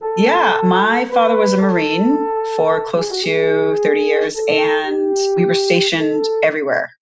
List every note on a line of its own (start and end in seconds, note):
0.01 1.09 A4
1.09 1.59 B4
1.59 2.94 A4
2.97 3.10 G#4
3.10 3.23 F#4
3.23 4.31 G#4
4.34 4.84 A4
4.84 5.92 G4
5.96 6.50 A4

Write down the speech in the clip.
Yeah, my father was a Marine for close to 30 years and we were stationed everywhere.